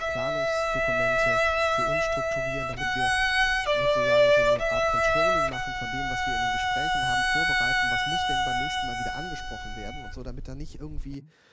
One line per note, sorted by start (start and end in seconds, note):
0.00 2.76 E5
2.76 3.66 F#5
3.66 4.58 D5
4.59 5.51 E5
5.52 10.13 F#5